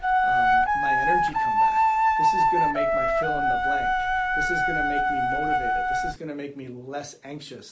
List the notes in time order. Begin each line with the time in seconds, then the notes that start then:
0.00 F#5
0.65 G#5
1.33 A5
2.74 E5
3.22 F#5